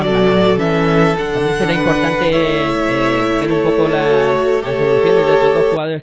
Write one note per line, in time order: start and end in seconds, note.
0.00 0.57 F#3
0.00 0.57 F#4
0.00 1.73 A4
0.00 0.58 D5
0.57 1.15 E3
0.57 1.15 C#4
0.57 1.16 E5
1.18 2.33 D3
1.18 2.32 D4
1.18 2.31 F#5
1.73 2.31 B4
2.31 5.77 A3
2.31 4.06 E4
2.31 3.47 C#5
2.31 3.47 E5
3.49 4.64 A4
3.49 4.62 C#5
4.07 4.62 F#4
4.62 5.77 G4
4.62 5.77 A4
4.62 5.77 C#5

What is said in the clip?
han ganado, ¿no? También será importante eh, ver un poco las, las evoluciones de otros dos jugadores